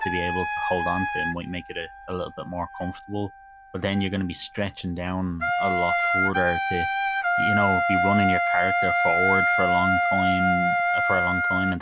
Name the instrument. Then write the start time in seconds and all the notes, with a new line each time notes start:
trumpet
0.00 G#5
1.35 G5
5.40 F5
6.33 G5
7.23 F5